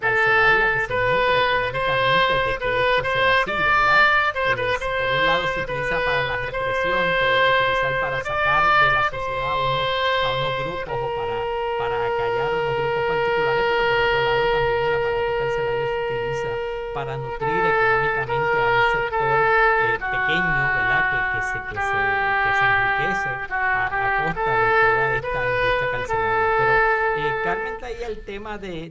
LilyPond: \new Staff \with { instrumentName = "oboe" } { \time 4/4 \tempo 4 = 69 a'4 b'4 c''4 b'8 c''8 | d''4 c''16 b'16 c''4 b'4 c''8~ | c''4. d''4 c''4.~ | c''8 ais'2.~ ais'8~ |
ais'1 | a'4 ais'4 a'4 fis'4~ | fis'4 g'2 fis'8 g'8 | a'4 b'4 a'2 | }